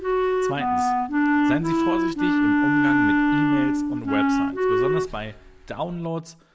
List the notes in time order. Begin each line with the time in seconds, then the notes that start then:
0.00 F#4
0.56 B3
1.09 D4
1.60 E4
2.15 D4
4.02 C#4
4.53 F#4